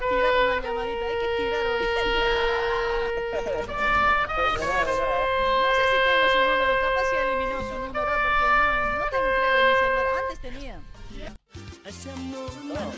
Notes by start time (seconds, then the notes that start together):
0.00 B4
0.64 A#4
3.67 D5
4.27 D#5
4.60 C#5
4.85 C5
7.93 D5
9.11 C5